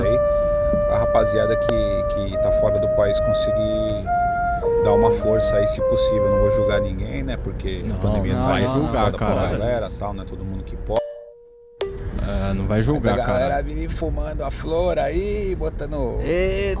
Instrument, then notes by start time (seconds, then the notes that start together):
horn
0.00 D5
2.31 D#5
4.04 F5
4.62 A#4
5.19 D#5
5.77 C5
6.92 A#4